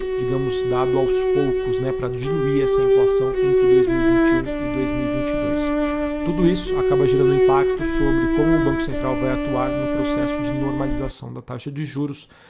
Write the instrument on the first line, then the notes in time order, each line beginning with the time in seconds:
viola
0.00 F#4
2.23 G4
3.33 F#4
3.87 E4
4.44 D4
6.66 F#4
7.78 E4
8.90 D4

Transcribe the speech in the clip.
digamos, dado aos poucos né, para diluir essa inflação entre 2021 e 2022. Tudo isso acaba gerando impacto sobre como o Banco Central vai atuar no processo de normalização da taxa de juros.